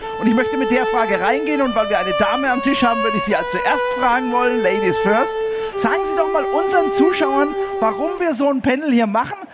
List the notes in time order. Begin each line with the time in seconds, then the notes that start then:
0.01 A4
1.64 D5
2.48 C#5
3.29 B4
4.12 A4
5.72 G4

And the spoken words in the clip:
Und ich möchte mit der Frage reingehen und weil wir eine Dame am Tisch haben, würde ich Sie also zuerst fragen wollen, Ladies first. Sagen Sie doch mal unseren Zuschauern, warum wir so ein Panel hier machen,